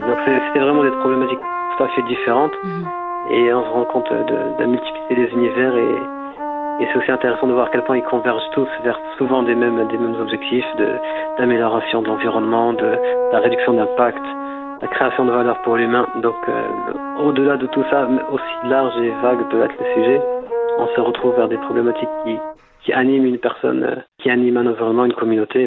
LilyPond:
\new Staff \with { instrumentName = "trombone" } { \time 4/4 \tempo 4 = 85 d'4 c'4 f'4 g'4 | f'4 dis'2~ dis'8 c'8 | cis'4 d'4 dis'2~ | dis'4 cis'2 dis'4~ |
dis'4 cis'4 b2 | cis'4 fis'2 f'4 | cis'4 dis'4 e'4 cis'4 | b4 ais4 b8 cis'8 dis'4 | }